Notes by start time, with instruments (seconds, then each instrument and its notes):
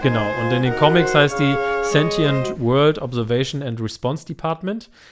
0.00 bassoon G#3, horn D#4, viola C5, clarinet G#5
0.32 horn F4
0.64 bassoon D#3, horn F#4, viola A#4, clarinet F#5
0.98 viola C5
1.27 bassoon C#3, horn G#4, viola C#5, clarinet F5
1.90 bassoon G#3, clarinet D#5
2.22 viola C5
2.41 horn F#4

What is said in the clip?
Genau, und in den Comics heißt die Sentient World Observation and Response Department.